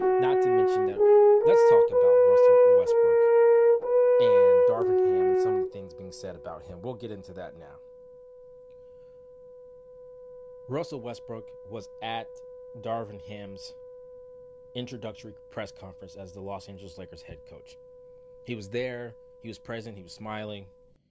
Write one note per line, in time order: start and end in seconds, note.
0.00 0.95 F#4
0.96 1.41 G#4
1.41 1.88 A#4
1.91 2.86 B4
2.86 3.81 A#4
3.82 4.77 B4
4.77 5.70 F#4
5.70 20.94 B4